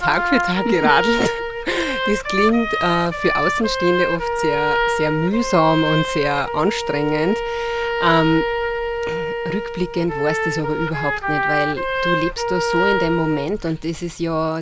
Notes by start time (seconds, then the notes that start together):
0.00 F4
0.54 A#4
1.67 C5
2.24 D5
2.52 D#5
3.11 D5
3.63 C5
4.19 A#4
5.32 C5
6.45 A#4
10.08 A4
10.62 A#4
10.93 G#4
11.21 G4
11.76 C5
12.36 A#4